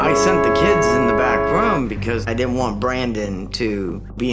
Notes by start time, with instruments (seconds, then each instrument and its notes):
0.00 tuba C#4, trombone E4, horn G#4, trumpet C#5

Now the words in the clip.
I sent the kids in the back room because I didn't want Brandon to be